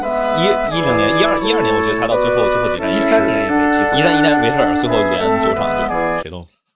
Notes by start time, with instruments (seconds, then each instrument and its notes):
0.00 bassoon G#3, clarinet B3, oboe B4, flute E5
0.69 bassoon E3, clarinet E4, oboe G#4, flute D5
1.40 bassoon A3, oboe A4, flute C#5
2.09 bassoon B3, clarinet F#4, oboe B4, flute D5
2.77 bassoon C#4, clarinet E4, oboe A4, flute E5
3.47 clarinet D4, bassoon D4, flute F#5
4.85 bassoon B3, oboe G#4, flute E5
5.18 bassoon A3, clarinet C4, oboe A4
5.51 bassoon G#3, clarinet B3, oboe B4
5.88 bassoon E3, oboe G#4, flute D5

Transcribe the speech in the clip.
一一零年、一二一二年，我觉得他到最后最后几站也是三年也没机会。一三一三维特尔最后连九场就谁都